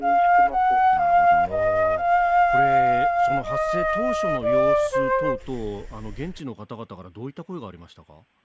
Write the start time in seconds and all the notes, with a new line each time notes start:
0.00 F5
0.51 F#5
0.98 F5
1.49 D#5
1.96 F5
3.43 D#5
4.41 D5
4.91 C5